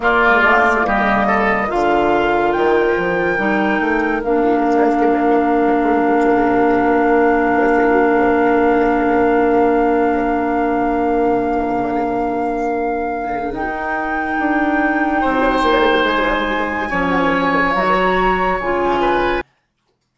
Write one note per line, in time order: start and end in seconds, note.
0.00 0.41 A#3
0.00 1.68 A#3
0.00 0.86 F4
0.00 0.86 D5
0.43 0.85 A3
0.85 1.70 G3
0.85 1.26 G4
0.85 1.70 D#5
1.26 1.68 A4
1.68 2.55 D3
1.68 3.37 F4
1.68 15.20 A#4
1.68 2.52 F5
2.52 2.97 D#3
2.52 4.21 G5
2.97 3.38 F3
3.37 3.79 G3
3.37 4.22 D#4
3.79 4.21 A3
4.23 13.52 A#3
4.23 13.53 D4
4.23 13.53 F5
13.52 14.36 D#4
13.52 16.90 D#4
13.52 16.04 G5
14.39 15.23 D4
15.20 15.62 C4
15.20 16.89 C5
15.62 16.05 A#3
16.04 16.90 G#3
16.04 17.73 G#5
16.89 17.74 F3
16.89 17.75 C#4
16.89 19.00 C#5
17.74 18.59 F#3
17.74 18.60 F#4
17.74 18.58 A#5
18.60 19.41 C#3
18.60 19.41 F4
18.60 19.41 G#5
19.00 19.41 B4